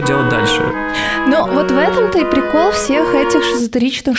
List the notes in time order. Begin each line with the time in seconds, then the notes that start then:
0.00 B3 D#4 F#4 B4
0.35 A#3
0.72 G#3 G#4
1.09 E4
1.42 F#3 F#4 A#4
1.48 C#5
2.14 G#3 F4 B4 D#5
2.51 G#4
2.84 A#4 C#5
2.91 A#3 F4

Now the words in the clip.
делать дальше? Ну, вот в этом-то и прикол всех этих шизотеричных